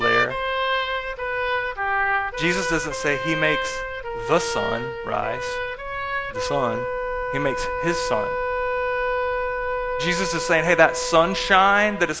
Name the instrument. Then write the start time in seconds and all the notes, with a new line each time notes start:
oboe
0.00 D5
0.29 C5
1.17 B4
1.76 G4
2.32 B4
2.89 C5
4.03 A#4
5.21 B4
5.77 C#5
6.33 B4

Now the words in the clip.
there Jesus doesn't say he makes the sun rise, the sun. He makes his sun. Jesus is saying, hey, that sunshine that is